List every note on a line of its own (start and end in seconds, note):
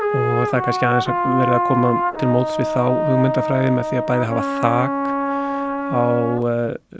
0.00 0.54 G#4
0.54 1.06 F#4
1.06 2.13 F4
2.14 4.27 D#4
4.27 6.41 C#4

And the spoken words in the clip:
Og það kannski aðeins að verða að koma til móts við þá hugmyndafræði með því að bæði hafa þak á uh,